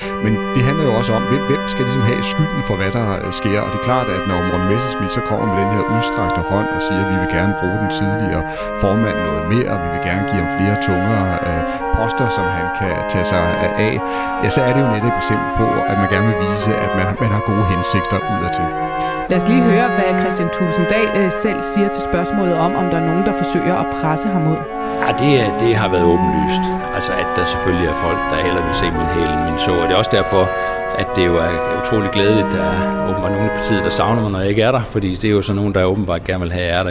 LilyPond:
<<
  \new Staff \with { instrumentName = "flute" } { \time 4/4 \tempo 4 = 56 d''2. dis''4~ | dis''4 f''4 g''2 | dis''4 f''2 g''4 | gis''4 fis''4 f''4 dis''4 |
cis''4 fis''4 f''4 dis''4 | f''2. fis''4 | a''4 gis''2 fis''4 | e''4 dis''2 b'4 | }
  \new Staff \with { instrumentName = "oboe" } { \time 4/4 b'2. c''4~ | c''4 ais'2. | c''4 gis'2 ais'4 | c''4 ais'4 gis'8 cis''4 c''8 |
cis''4. c''8 cis''4 c''4 | cis''1~ | cis''4 d''4 cis''8 b'8 a'8 b'8 | cis''4 b'4 ais'4 gis'4 | }
  \new Staff \with { instrumentName = "trombone" } { \time 4/4 g'1 | gis'4 f'4 dis'2~ | dis'4 cis'2. | dis'4 cis'8 dis'8 f'8. fis'16 gis'8 fis'8 |
f'4 fis'4 gis'2~ | gis'2. cis'4 | fis'2 f'4 fis'4~ | fis'2 dis'2 | }
  \new Staff \with { instrumentName = "cello" } { \time 4/4 g2. c'4~ | c'4 d'4 dis'4 dis4 | gis4 cis4 cis'8 c'8 ais4 | gis4 ais8 c'8 cis'4 gis4 |
ais4 dis4 f8 fis8 gis4 | cis'2. a8 gis8 | fis4 b4 cis'4 d'4 | ais4 b4 g4 gis4 | }
>>